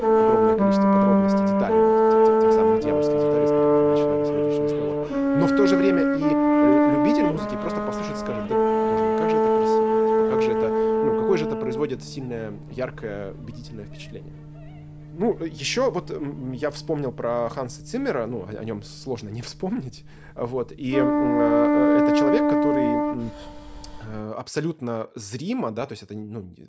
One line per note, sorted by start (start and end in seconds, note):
0.00 0.56 A3
0.56 1.67 G3
1.67 2.80 A3
2.80 5.06 D3
5.08 6.19 C#4
6.19 7.32 D4
7.35 8.48 G#3
8.48 11.86 A3
11.86 20.90 D3
20.90 23.16 D4